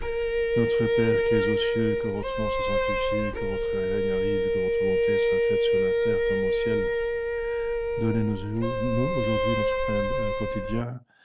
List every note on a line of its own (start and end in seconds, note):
0.02 2.23 A#4
2.23 3.34 C5
3.35 8.61 A#4
8.61 10.82 C5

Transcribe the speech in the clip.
Notre Père qui es aux cieux, que votre nom soit sanctifié, que votre règne arrive, que votre volonté soit faite sur la terre comme au ciel. Donnez-nous nous, aujourd'hui notre pain euh, quotidien